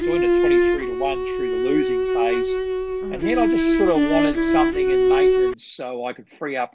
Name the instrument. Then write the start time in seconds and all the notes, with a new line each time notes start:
viola
0.00 F4
0.79 F#4
3.21 E4
3.94 D4
4.35 E4
4.73 F#4